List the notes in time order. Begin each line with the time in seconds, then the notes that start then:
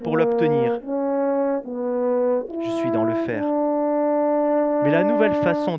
0.00 A#3
0.80 C#4
1.64 B3
2.48 E4
3.30 D4